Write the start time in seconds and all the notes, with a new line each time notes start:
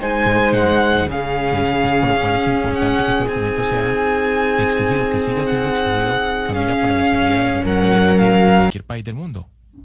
0.00 G#3 D#4 C5 G#5
0.53 F#5
1.06 C#3 C#4 G#4 F5
2.15 C#4
2.73 F#5
3.27 C4 D#4 G#5
5.45 F#5
6.52 C#4 F5
7.63 F#3 A#4 F#5
8.18 F5